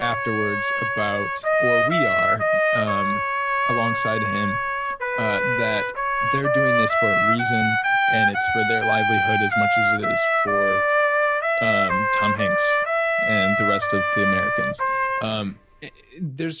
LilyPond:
\new Staff \with { instrumentName = "trumpet" } { \time 4/4 \tempo 4 = 126 cis''2. dis''4 | e''4 dis''4 cis''2~ | cis''2~ cis''8 b'4.~ | b'8 cis''4 d''4 e''4 fis''8~ |
fis''8 g''4 fis''4 g''4. | f''4 e''4 d''2 | e''4 c''4 d''4 e''4~ | e''4 d''2 c''4 | }